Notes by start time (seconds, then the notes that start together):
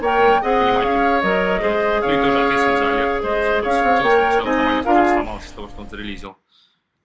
0.00 A#3 A#4 C#5 G5
0.41 C4 G#4 D#5 F#5
0.80 C#4 C#5 F5
1.21 F#3 A#4 D#5
1.60 G#3 G#4 C5
2.01 C#4 C#5 F5
3.22 G#3 C5 D#5
3.62 C#4 C#5 F5
3.83 C4
4.02 A#3 A#4 G5
4.43 C4 D#4 D#5 G#5
4.83 D4 F4 A#4 F5
4.94 G#4